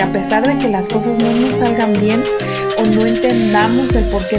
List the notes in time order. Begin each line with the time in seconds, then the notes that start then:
0.00 C#4
0.73 G#3
2.07 G#4
2.45 G4
2.77 F4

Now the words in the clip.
a pesar de que las cosas no nos salgan bien o no entendamos el porqué